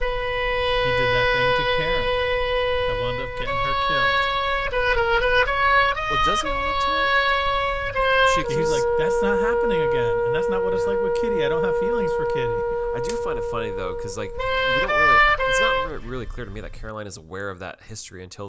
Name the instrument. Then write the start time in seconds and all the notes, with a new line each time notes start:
oboe
0.00 B4
3.46 C#5
4.72 B4
4.95 A#4
5.21 B4
5.46 C#5
5.95 D#5
6.44 C#5
7.94 C5
8.43 A#4
14.38 C5
14.87 D5
15.38 C5